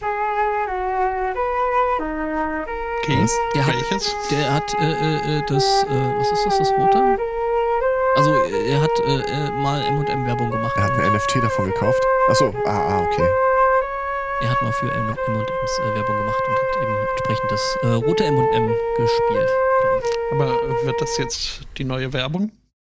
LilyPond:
\new Staff \with { instrumentName = "flute" } { \time 4/4 \tempo 4 = 90 gis'4 fis'4 b'4 dis'4 | ais'2 gis'2~ | gis'16 g'8 gis'4 g'4 ais'4 c''16~ | c''8. ais'4 gis'2 cis''16~ |
cis''4~ cis''16 c''16 ais'16 c''4 gis'4 c''16~ | c''8. cis''2 c''4~ c''16~ | c''2. a'4 | ais'4 c''4 ais'2 | }